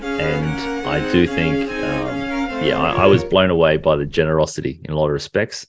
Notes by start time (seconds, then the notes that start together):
0.00 C#4 G#4 F5
0.21 B3
0.42 A#3 A#4 F#5
0.82 C4 D#4 G#4
1.26 C#4 F5
1.66 C4 D#4 G#5
2.04 C#4 F5
2.29 A#4
2.47 A3 C4 C5
2.89 A#3 F4 A#4 C#5